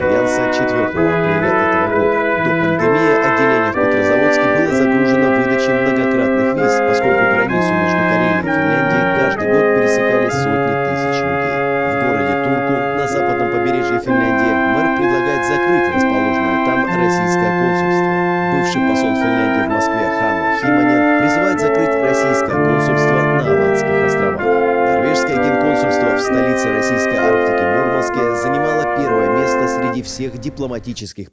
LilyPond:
<<
  \new Staff \with { instrumentName = "trumpet" } { \time 4/4 \tempo 4 = 64 b'2. c''4 | d''4 e''2 f''4 | gis''4 g''4 dis''4 f''4~ | f''2. g''4 |
gis''4 g''4 a''2 | g''4 a''4 f''4 e''4 | d''4 e''4 f''2 | dis''2 d''4 c''4 | }
  \new Staff \with { instrumentName = "trumpet" } { \time 4/4 fis'4 gis'8 a'8 b'4 a'4 | g'2. gis'8 ais'8 | c''4 ais'4 gis'2~ | gis'2. c''4~ |
c''1~ | c''8 ais'8 a'2~ a'8 g'8 | f'4 g'4 f'4 g'4~ | g'4 f'2. | }
  \new Staff \with { instrumentName = "horn" } { \time 4/4 dis'4 e'2. | d'4 c'2. | dis'4 cis'4 c'4 cis'4~ | cis'2 f'4 e'4 |
f'4 e'4 f'2 | e'2 d'4 cis'4 | a4 ais4 c'4 d'4 | c'2 ais4 c'4 | }
  \new Staff \with { instrumentName = "tuba" } { \time 4/4 b4 e8 fis8 gis8 e8 a4 | b4 c'2 gis8 g8 | f4 dis8 f16 g16 gis4 cis4~ | cis2 cis'4 c'4 |
f'4 c'4 f2 | c'4 cis'4 d'4 a4 | d4 g4 a4 b4 | c'4 a4 ais4 a4 | }
>>